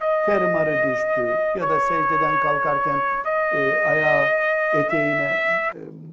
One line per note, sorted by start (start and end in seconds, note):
0.00 1.60 D#5
1.60 3.25 C#5
3.25 4.89 D#5
4.89 5.71 E5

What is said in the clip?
fermarı düştü ya da secdeden kalkarken e, ayağı eteğine e,